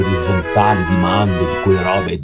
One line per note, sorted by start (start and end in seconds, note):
0.00 0.41 B3
0.00 0.43 F#4
0.00 0.19 B4
0.00 0.22 D#5
0.22 0.42 A#4
0.22 0.42 C#5
0.41 0.62 E4
0.41 1.05 G#4
0.41 0.63 G#4
0.41 0.84 B4
0.63 0.86 D#4
0.63 0.83 F#4
0.83 1.27 C#4
0.83 1.24 E4
0.83 1.25 C#5
1.05 1.26 A#4
1.25 1.65 B3
1.25 2.07 F#4
1.25 1.68 B4
1.25 1.46 D#5
1.47 1.68 E5
1.65 2.07 A#3
1.65 2.07 C#5
1.65 2.07 F#5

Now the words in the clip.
orizzontali, di mando, di quelle robe